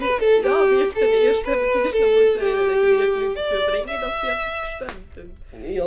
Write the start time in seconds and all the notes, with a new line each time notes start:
0.00 B4
0.19 A4
0.43 G4
0.95 A4
1.44 B4
1.92 A4
2.39 G4
3.35 D5
3.87 E5